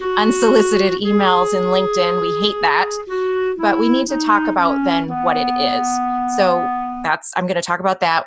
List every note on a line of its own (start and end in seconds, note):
0.00 1.00 F#4
1.02 3.05 G#4
3.06 3.55 F#4
3.55 4.05 E4
4.05 4.56 D#4
4.56 5.06 C#4
5.06 7.09 B3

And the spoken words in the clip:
unsolicited emails in LinkedIn. We hate that. but we need to talk about then what it is. So that's I'm going to talk about that.